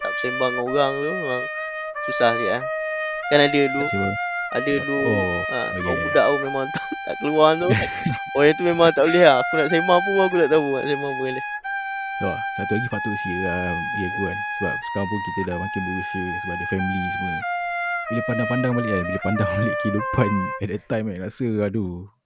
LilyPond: \new Staff \with { instrumentName = "trumpet" } { \time 4/4 \tempo 4 = 93 d''4 dis''2 d''4 | dis''4 f''2 dis''4~ | dis''4 d''4 g''2~ | g''2 f''4 g''4 |
gis''2 g''2 | gis''2. ais''4 | gis''2 g''4 f''4 | dis''4 d''8 dis''16 f''16 d''4 c''4 | }